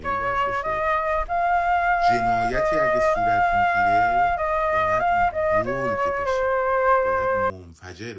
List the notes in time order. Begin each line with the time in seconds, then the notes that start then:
0.03 C#5
0.62 D#5
1.28 F5
2.52 D#5
3.14 F5
4.37 D#5
4.99 F5
5.32 D#5
5.65 C#5
6.25 C5